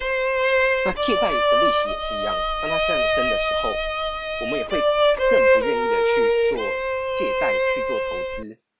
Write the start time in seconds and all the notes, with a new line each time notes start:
0.00 C5
0.96 D5
1.86 D#5
4.70 D5
5.18 C5
5.61 A#4
6.56 C5